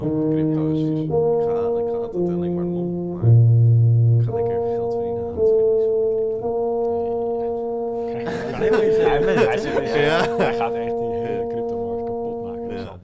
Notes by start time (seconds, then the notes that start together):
0.01 D#3
1.10 A#3
2.13 F3
3.21 A#2
4.27 A#3
5.35 A3
6.41 A#3
8.58 A3
9.65 A#3